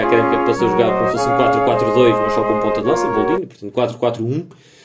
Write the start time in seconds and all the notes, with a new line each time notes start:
0.00 C#4 F4 G#4 C#5
0.56 F#3 F#4 A#4
0.84 C5 D#5
1.13 C#3 G#4 C#5 F5
1.70 G#3 C5 D#5
2.81 A#3 F4 A#4 C#5
3.11 F#4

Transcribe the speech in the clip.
a Académica passou a jogar como se fosse um 4-4-2, mas só com ponta de lança, Boldini, portanto 4-4-1.